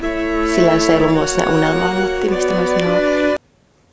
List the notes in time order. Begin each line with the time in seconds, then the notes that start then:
0.00 A3 E4 C#5 E5
1.13 A#3 F#4 F#5
2.27 B3 D5
2.82 D4 B4